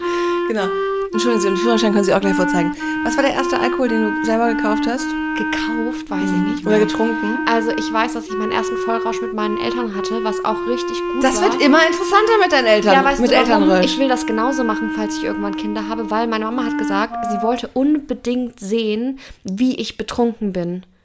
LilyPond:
\new Staff \with { instrumentName = "clarinet" } { \time 4/4 \tempo 4 = 109 f'4 g'4 f'2 | d'4 dis'4 f'4 dis'4 | d'4 dis'2 d'4 | dis'2. fis'4~ |
fis'4 f'4 fis'4 f'4~ | f'1 | dis'1~ | dis'2 d'4 ais4 | }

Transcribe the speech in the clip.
Genau. Entschuldigen Sie, den Führerschein können Sie auch gleich vorzeigen. Was war der erste Alkohol, den du selber gekauft hast? Gekauft, weiß ich nicht. Mhm. Oder mehr. getrunken? Also ich weiß, dass ich meinen ersten Vollrausch mit meinen Eltern hatte, was auch richtig gut Das war. wird immer interessanter mit deinen Eltern. ja, weißt mit du warum? Elternrausch. Ich will das genauso machen, falls ich irgendwann Kinder habe, weil meine Mama hat gesagt, sie wollte unbedingt sehen, wie ich betrunken bin.